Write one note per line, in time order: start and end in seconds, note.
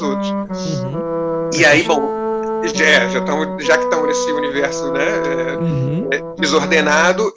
0.00 0.45 G3
0.48 0.90 F#3
0.90 1.81 E3
1.83 2.73 A3
2.73 3.61 F#3
3.61 4.52 B3
4.52 6.34 E3
6.37 7.27 F#3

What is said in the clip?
outros. Uhum. E aí, bom, já, já, tamo, já que estamos nesse universo né, é, uhum. é, desordenado,